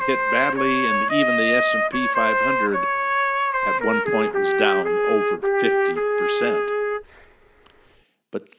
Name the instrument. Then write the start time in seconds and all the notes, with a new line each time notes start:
trumpet
0.00 C5
0.56 C#5
1.09 D#5
1.92 C#5
2.14 C5
2.72 C#5
3.53 C5
3.80 A#4
4.05 G#4
4.34 G4
4.84 G#4
5.42 G4
5.95 G#4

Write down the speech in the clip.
hit badly and even the S&P 500 at one point was down over 50%. But